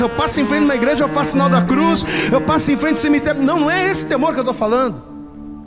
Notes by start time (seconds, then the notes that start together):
0.00 A#3
0.35 G#3
0.67 A#3
1.00 D#3
1.33 F3
1.70 G3
2.00 D#3
2.65 A#3
3.27 D#3